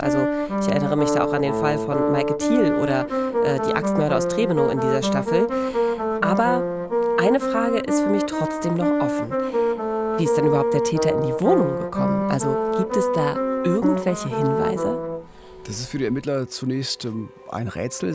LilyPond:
\new Staff \with { instrumentName = "bassoon" } { \time 4/4 \tempo 4 = 126 d'4 g4 d4 a,4 | d4 d'4. c'8 ais8 a8 | g8 f4 ais8 a8 g8 ais8 c'8 | ais8 a8 g8 f4 ais4 c'8~ |
c'8 d'4 dis'4 d'4 c'8 | ais8 a4 ais4. dis4 | f4 g4 a4 b4 | c'4 fis8 gis8 a4 e4 | }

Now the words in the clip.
Also ich erinnere mich da auch an den Fall von Maike Thiel oder äh, die Axtmörder aus Trebenow in dieser Staffel. Aber eine Frage ist für mich trotzdem noch offen. Wie ist denn überhaupt der Täter in die Wohnung gekommen? Also gibt es da irgendwelche Hinweise? Das ist für die Ermittler zunächst ähm, ein Rätsel.